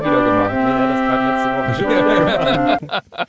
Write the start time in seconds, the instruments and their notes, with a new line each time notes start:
0.00 bassoon B3, clarinet D4, oboe G4, flute D5
0.47 bassoon C4, clarinet C4, flute E5
1.82 bassoon B3, clarinet D4, flute D5
2.28 bassoon C4, clarinet C4, flute E5
2.52 clarinet D4, flute F5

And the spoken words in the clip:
wieder gemacht. Nee, der hat das gerade letzte Woche schon wieder gemacht.